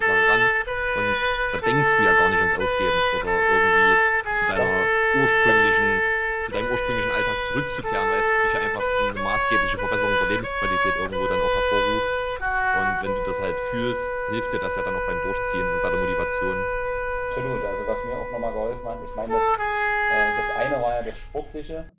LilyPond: \new Staff \with { instrumentName = "oboe" } { \time 4/4 \tempo 4 = 92 a'4 b'4. a'4. | b'4 a'4. gis'8 a'4~ | a'2 b'2 | a'4. b'8 cis''4 b'4 |
cis''4 b'2 fis'4 | b'1~ | b'1~ | b'4. a'8 gis'2 | }